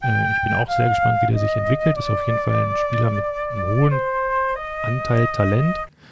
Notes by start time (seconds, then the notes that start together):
0.01 G5
0.67 F5
1.32 D#5
1.95 D5
3.90 C5
4.55 D#5